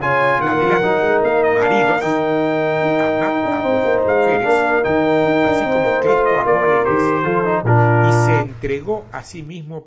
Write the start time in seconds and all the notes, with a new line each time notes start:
0.00 C#3 F4 C#5 G#5
0.40 D#3 A#4 F#5
0.61 F3
0.82 F#3 D#4
1.01 G#3
1.23 A#3 F5
1.43 D#5
1.60 D4 F5
2.01 D#3 D#4 G5
2.81 D#4
3.44 D4
3.61 C4 C5
3.84 A#3
4.05 G#3 F5
4.43 A#3 D4 A#4
4.83 D#3 D#4 G5
5.24 D#4
5.45 D4
5.64 C4 C5
5.83 A#3
6.01 A3 F5
6.07 F4
6.25 D#5
6.43 A#3 A#4 D5
6.84 D#3 G4 C5
7.23 F3 F4 A4
7.44 D#4
7.63 A#2 D4 F4 A#4